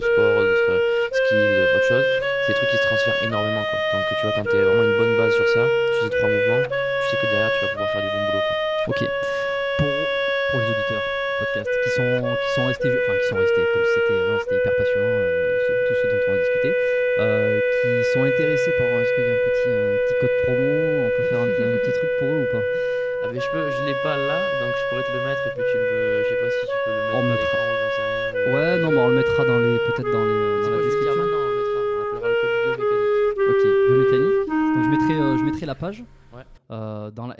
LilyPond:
\new Staff \with { instrumentName = "clarinet" } { \time 4/4 \tempo 4 = 54 ais'4 c''4 cis''4 dis''4 | ais'4. b'8 cis''4 dis''4 | cis''2~ cis''8 b'8 cis''8 b'8 | ais'4 b'2.~ |
b'1~ | b'4 cis''2 b'4 | cis''4. b'8 ais'4 gis'4~ | gis'4 ais'8 gis'8 g'4 dis'4 | }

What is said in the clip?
sports, d'autres skills, autre chose. C'est des trucs qui se transfèrent énormément, quoi. Donc tu vois, quand tu as vraiment une bonne base sur ça, sur ces trois mouvements, tu sais que derrière, tu vas pouvoir faire du bon boulot, quoi. ok. Pour pour les auditeurs podcast qui sont qui sont restés, enfin qui sont restés comme si c'était non c'était hyper passionnant euh, ce- tout ce dont on a discuté, euh, qui sont intéressés par est-ce qu'il y a un petit un petit code promo, on peut faire un, un petit truc pour eux ou pas? Ah ben je peux, je l'ai pas là, donc je pourrais te le mettre et puis tu le, me- je sais pas si tu peux le mettre On à mettra. l'écran ou j'en sais rien. Ou Ouais, non, mais on le mettra dans les peut-être dans les euh, dans la quoi, je vais le dire description. maintenant, on le mettra. On appellera le code biomécanique. Ok, biomécanique. Donc je mettrai euh, je mettrai la page. Ouais. Euh, dans la...